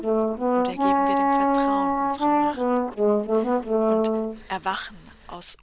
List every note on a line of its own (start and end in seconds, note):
0.00 0.36 A3
0.37 0.73 B3
0.73 2.17 C#4
2.17 2.53 D4
2.54 2.90 B3
2.93 3.25 G#3
3.25 3.43 A3
3.43 3.61 B3
3.63 4.35 A3